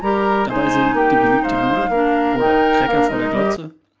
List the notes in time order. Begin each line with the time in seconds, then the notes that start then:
0.00 G3 G4 A#4 A#5
0.48 G#3 D#4 C5 G#5
0.93 A#3 G4 G5
1.42 G#3 C5 F5
1.88 A#3 D4 A#4
2.37 D#3 D#4 G5
2.86 A#3 D4 F5
3.08 G#3 D#4 D#5
3.32 G3 G4